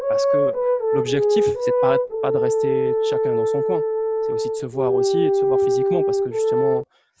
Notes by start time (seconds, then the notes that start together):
0.00 C#5
0.53 B4
0.79 A4
1.05 G#4
1.54 B4
2.10 A4
4.72 G4
6.30 A4